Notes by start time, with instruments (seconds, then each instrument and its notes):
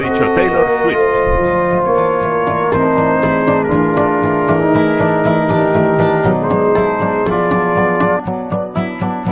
0.00 tuba C4, trombone F#4, trumpet D#5
0.06 horn A4
0.48 tuba A#3, horn A#4
0.92 tuba A3, trombone F4, horn C5
1.37 tuba F3
1.85 tuba A#3, trumpet C#5
2.30 horn A#4
2.73 tuba C4, trombone D#4, trumpet C5
3.22 horn G#4
3.63 tuba D4, trombone F4, trumpet A#4
4.59 trombone D#4, tuba D#4
5.44 tuba D#3, horn G4
6.39 tuba G#3, horn G#4, trumpet C5
7.27 tuba F3, trombone F4, trumpet D5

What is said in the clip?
dicho, Taylor Swift.